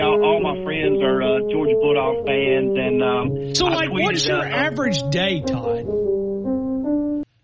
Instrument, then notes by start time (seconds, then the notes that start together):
tuba
0.00 G#3
0.39 F#3
0.82 G3
1.22 G#3
1.62 A3
2.03 A#3
2.23 G#3
2.43 G3
2.82 G#3
3.23 C#3
4.81 C#4
5.43 C4
5.63 A#3
5.86 G#3
6.04 G3
6.44 C4
6.83 D4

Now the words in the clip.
All, all my friends are uh, Georgia Bulldog fans, and um, So, like, what's your uh, average day, Todd?